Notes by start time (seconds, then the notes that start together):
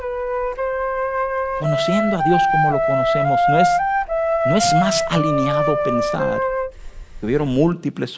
0.00 B4
0.56 C5
1.62 E5
2.18 G5
2.72 E5
3.24 F5
3.77 G5
4.08 E5
4.58 F5
4.83 E5
5.10 D5
6.17 C5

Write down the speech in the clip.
Conociendo a Dios como lo conocemos, no es, no es más alineado pensar que hubieron múltiples